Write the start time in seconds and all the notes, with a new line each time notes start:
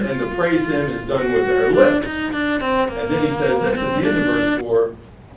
0.01 F4
1.17 F#4
1.74 D4
2.05 D#4
2.33 D4
2.60 C4
2.88 A#3
3.75 C4
4.03 D4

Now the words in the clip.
and to praise him is done with our lips. And then he says this at the end of verse 4